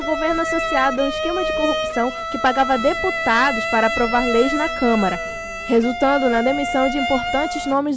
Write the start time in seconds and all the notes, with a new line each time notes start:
0.00 E5
0.97 D#5
1.92 E5
5.82 F5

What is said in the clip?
o governo associado a um esquema de corrupção que pagava deputados para aprovar leis na Câmara, resultando na demissão de importantes nomes